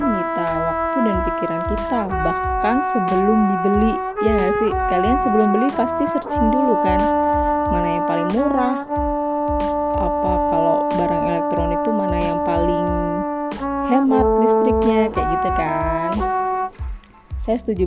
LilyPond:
\new Staff \with { instrumentName = "trombone" } { \time 4/4 \tempo 4 = 115 e'1 | fis'1 | gis'4 fis'2 e'4 | d'1 |
cis'4 d'2.~ | d'1~ | d'2 cis'4 a4~ | a4 fis'4 e'4 fis'4 | }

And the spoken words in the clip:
menyita waktu dan pikiran kita bahkan sebelum dibeli ya nggak sih? Kalian sebelum beli pasti searching dulu kan mana yang paling murah apa kalau barang elektronik itu mana yang paling hemat listriknya kayak gitu kan. Saya setuju